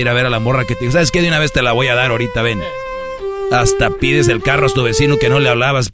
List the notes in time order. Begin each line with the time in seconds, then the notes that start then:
0.00 C5
1.61 B4
2.39 C5
3.19 G4
4.00 F4
4.40 G4
4.80 A4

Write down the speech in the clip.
ir a ver a la morra que te digo, ¿sabes qué? De una vez te la voy a dar ahorita, ven. hasta pides el carro a tu vecino que no le hablabas